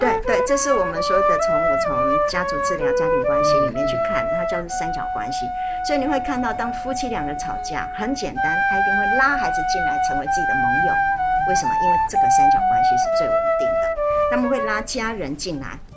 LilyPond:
\new Staff \with { instrumentName = "flute" } { \time 4/4 \tempo 4 = 129 a'8 b'8 cis''4 d''4 e''4 | d''4 cis''4 b'4 d''4 | e''2 fis''2~ | fis''1~ |
fis''2 g''2 | fis''2 g''2 | fis''8 g''8 a''4 g''4 fis''4 | e''2 d''4 cis''4 | }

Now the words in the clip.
对对，这是我们说的，从我从家族治疗、家庭关系里面去看，嗯、它叫做三角关系。所以你会看到，当夫妻两个吵架，很简单，他一定会拉孩子进来成为自己的盟友。为什么？因为这个三角关系是最稳定的。他们会拉家人进来